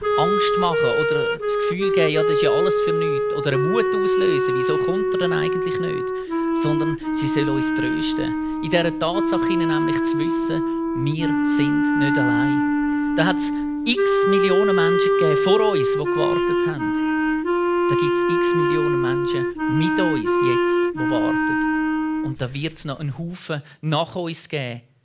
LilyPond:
\new Staff \with { instrumentName = "clarinet" } { \time 4/4 \tempo 4 = 86 gis'4 ais'4 gis'8 g'8 gis'4~ | gis'4 fis'2.~ | fis'4 e'4 dis'2~ | dis'4 e'2. |
d'1 | g'2. f'4 | dis'4 f'2. | dis'4 f'4 dis'2 | }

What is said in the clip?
Angst machen oder das Gefühl geben, ja, das ist ja alles für nichts. Oder eine Wut auslösen, wieso kommt er denn eigentlich nicht? Sondern sie soll uns trösten. In dieser Tatsache nämlich zu wissen, wir sind nicht allein. Da hat es x Millionen Menschen gegeben vor uns, die gewartet haben. Da gibt es x Millionen Menschen mit uns jetzt, die warten. Und da wird es noch einen Haufen nach uns geben,